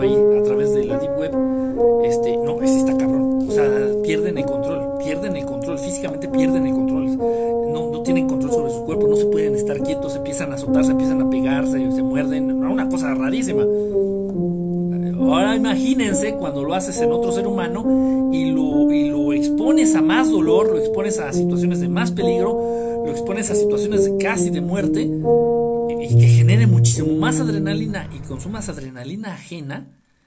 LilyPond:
\new Staff \with { instrumentName = "tuba" } { \time 4/4 \tempo 4 = 69 gis4 cis'8 c'8 ais4 c'4 | gis4 cis'2~ cis'16 c'8.~ | c'16 ais4 c'8 ais8 gis4 cis'8.~ | cis'16 c'2.~ c'16 gis8 |
g8 f4 c'4 cis'4 ais8~ | ais8 c'4 d'4 dis'4 a8~ | a8 f4 ais4. gis8 g8 | f8 dis8 ais4 ais,4 dis4 | }